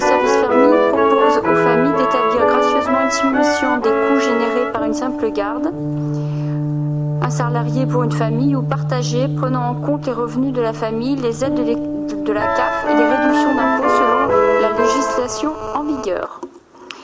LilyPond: <<
  \new Staff \with { instrumentName = "trumpet" } { \time 4/4 \tempo 4 = 126 b'4 e''8 d''8 cis''4 b'4 | cis''4 d''4 e''4 fis''4 | e''2 fis''2~ | fis''1~ |
fis''1~ | fis''1~ | fis''2 a''4 fis''8 g''8 | a''4 d''4 e''4 c''4 | }
  \new Staff \with { instrumentName = "horn" } { \time 4/4 fis'4 e'4. a'8 gis'4 | a'4 gis'4 a'2~ | a'1~ | a'1~ |
a'1~ | a'1~ | a'1~ | a'4 gis'8 a'8 b'4 a'4 | }
  \new Staff \with { instrumentName = "trombone" } { \time 4/4 d'8 cis'8 b4 cis'8 d'8 e'4~ | e'4 d'4 e'4 d'4 | cis'2 d'2~ | d'1~ |
d'1~ | d'1~ | d'2 e'4 d'4~ | d'8 e'8 f'4 e'2 | }
  \new Staff \with { instrumentName = "tuba" } { \time 4/4 b8 a8 gis4 a4 e4 | a4 b4 cis'4 d'4 | a2 d'2 | d1~ |
d1~ | d1 | d'2 cis'4 d'4~ | d'8 c'8 b8 a8 gis4 a4 | }
>>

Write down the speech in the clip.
Service Famille propose aux familles d'établir gracieusement une simulation des coûts générés par une simple garde, un salarié pour une famille ou partagé, prenant en compte les revenus de la famille, les aides de la CAF et les réductions d'impôts selon la législation en vigueur.